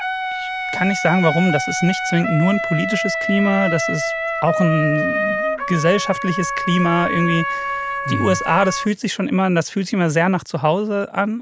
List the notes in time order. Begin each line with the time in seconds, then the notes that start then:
0.00 F#5
2.23 E5
4.46 D#5
5.59 C#5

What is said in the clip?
ich kann nicht sagen, warum. Das ist nicht zwingend nur ein politisches Klima, das ist auch ein gesellschaftliches Klima. Irgendwie, die mhm. USA, das fühlt sich schon immer, das fühlt sich immer sehr nach zu Hause an.